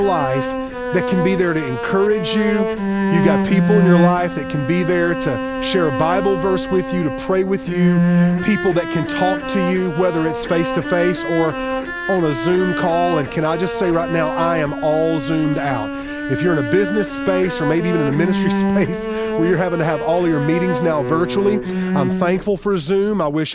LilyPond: \new Staff \with { instrumentName = "cello" } { \time 4/4 \tempo 4 = 86 c'4 b4 ais4 a4 | g4 f4 c'2~ | c'2. f4 | f'8 e'8 d'8 c'8 ais4 c'8 d'8 |
e'8 c'8 f'8 e'8 d'8 c'8 ais4 | c'4 cis'2 d'4~ | d'8 cis'8 b8 a8 g4 a4 | ais4 b4 b,4 fis4 | }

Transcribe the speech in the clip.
life that can be there to encourage you. You've got people in your life that can be there to share a Bible verse with you, to pray with you, people that can talk to you, whether it's face to face or on a Zoom call. And can I just say right now, I am all zoomed out. If you're in a business space or maybe even in a ministry space where you're having to have all your meetings now virtually, I'm thankful for Zoom. I wish